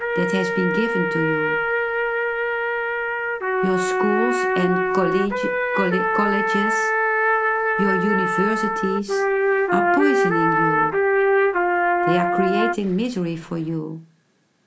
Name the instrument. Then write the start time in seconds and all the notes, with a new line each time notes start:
trumpet
0.00 A#4
3.41 F#4
5.30 B4
5.91 A4
9.08 G4
9.68 F4
9.99 G4
10.30 A4
10.93 G4
11.54 F4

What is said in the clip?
that has been given to you. Your schools and college, colleges your universities are poisoning you. They are creating misery for you.